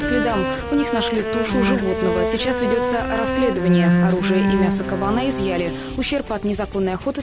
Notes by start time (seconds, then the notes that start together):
0.00 D4
0.30 C4
0.58 A#3
1.21 A3
1.49 G3
1.80 A3
2.38 B3
2.98 C4
3.56 F3
4.19 G3
4.77 C3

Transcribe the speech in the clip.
следам. У них нашли тушу животного. Сейчас ведется расследование. Оружие и мясо кабана изъяли. Ущерб от незаконной охоты